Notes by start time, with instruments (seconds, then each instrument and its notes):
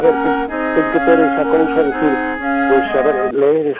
0.00 bassoon A#3, clarinet C#4, oboe A#4, flute F#5
0.47 bassoon C4, clarinet D#4, oboe G#4, flute D#5
0.93 bassoon C#4, clarinet C#4, flute F5
1.42 bassoon A#3, oboe A#4, flute F#5
1.89 bassoon C4, clarinet D#4, oboe G#4
2.38 bassoon C#4, clarinet C#4, flute F5
2.84 bassoon G#3, clarinet B3, flute D#5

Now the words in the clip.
ver, ten, ten que ter esa cousa, decir, pois, pues, a ver, leer